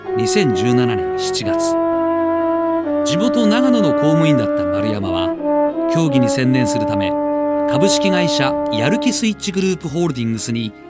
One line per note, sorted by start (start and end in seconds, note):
0.04 1.41 F#4
1.41 2.84 E4
2.84 4.98 D4
5.01 5.37 E4
5.38 5.72 D4
5.72 6.04 E4
6.04 6.40 C#4
6.42 9.28 D4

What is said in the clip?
2017年7月 地元長野の公務員だった丸山は競技に専念するため株式会社やる気スイッチグループホールディングスに